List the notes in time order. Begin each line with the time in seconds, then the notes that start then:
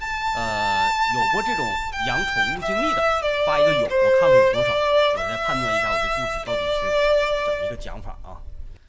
0.00 A5
1.92 G5
2.61 E5
3.21 D5
3.89 C5
4.53 D5
5.16 E5
6.46 D5